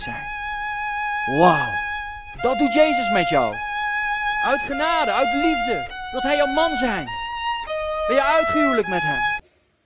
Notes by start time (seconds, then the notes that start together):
0.00 G#5
2.38 F5
3.51 G#5
4.71 F5
5.89 F#5
7.06 A#5
7.66 D#5
8.21 E5
8.82 G#5